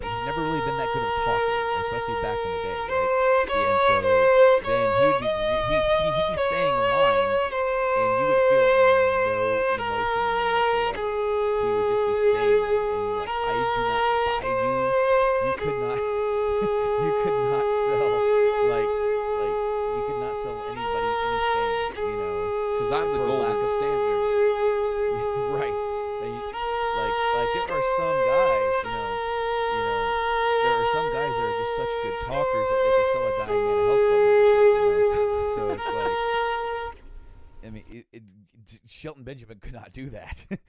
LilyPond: \new Staff \with { instrumentName = "violin" } { \time 4/4 \tempo 4 = 52 ais'2~ ais'8 c''8 cis''8 c''8 | cis''8 dis''4 cis''4 c''4.~ | c''8 ais'4 gis'2 ais'8~ | ais'8 c''4 gis'2~ gis'8~ |
gis'2 ais'4 gis'4~ | gis'2. ais'4 | c''4 ais'2. | c''4 gis'2 ais'4 | }